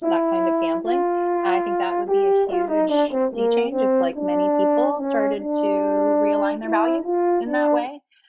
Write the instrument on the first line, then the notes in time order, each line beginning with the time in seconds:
horn
0.02 E4
0.84 F4
2.07 G4
2.50 F4
2.68 D#4
2.89 D4
3.10 C4
3.32 A#3
3.70 C4
4.15 D4
4.95 C#4
5.38 D4
6.62 E4
7.03 F4
7.45 D4